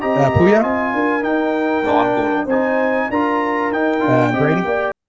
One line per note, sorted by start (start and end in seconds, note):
0.00 0.32 C4
0.00 0.60 G4
0.00 0.93 D#5
0.00 0.62 A#5
0.32 0.63 A#3
0.60 0.93 C4
0.60 1.21 F4
0.60 1.23 G#5
0.93 1.22 D4
0.93 2.45 A#4
1.21 1.83 D#4
1.21 1.84 D#4
1.21 2.47 G5
1.85 2.47 D4
1.85 2.46 D4
2.45 3.08 C4
2.45 3.12 D#4
2.45 3.07 C5
2.45 3.10 G#5
3.09 3.71 D4
3.09 3.73 F4
3.09 4.30 A#4
3.09 3.72 A#5
3.71 4.01 D#4
3.71 3.99 D#4
3.71 4.92 G5
3.99 4.32 D4
3.99 4.30 F4
4.30 4.63 C4
4.30 4.92 G4
4.30 4.61 D#5
4.64 4.92 A#3
4.64 4.92 D5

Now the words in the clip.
Uh, Puya No, I'm going over. uh, and Braden.